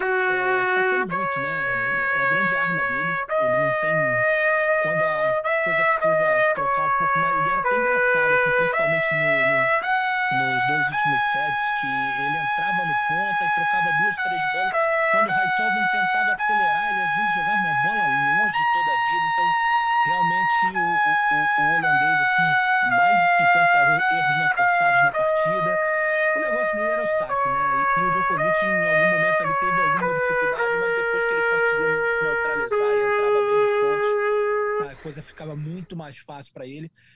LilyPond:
\new Staff \with { instrumentName = "trumpet" } { \time 4/4 \tempo 4 = 55 fis'4 cis''2 dis''4~ | dis''4 e''8 dis''8 cis''4 b'4 | e''4 fis''4 gis''2~ | gis''4 fis''8 e''8 fis''4 gis''4~ |
gis''4 ais''2 gis''4 | fis''4 f''4 fis''8 f''8 dis''4~ | dis''4 cis''4 dis''4 cis''8 b'8 | ais'2 gis'2 | }